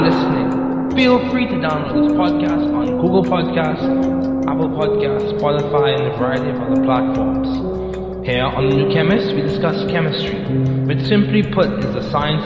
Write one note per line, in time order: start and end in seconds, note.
0.00 0.91 C4
0.91 1.87 C#4
1.91 2.83 D4
2.83 3.78 B3
3.79 4.74 C4
4.76 5.69 G#3
5.69 6.16 A3
6.18 6.65 B3
6.65 7.60 C4
7.60 8.55 F#3
8.56 10.46 G3
10.47 11.42 C3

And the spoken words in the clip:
listening. Feel free to download this podcast on Google Podcasts, Apple Podcasts, Spotify, and a variety of other platforms. Here on the New Chemist, we discuss chemistry, which simply put is the science